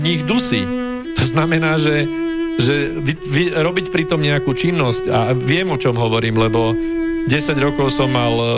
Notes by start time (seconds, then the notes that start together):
0.00 B3
1.04 E4
3.16 F#4
6.33 E4
7.34 D4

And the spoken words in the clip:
nich dusí. To znamená, že, že vy, vy, robiť pritom nejakú činnosť, a viem, o čom hovorím, lebo 10 rokov som mal uh,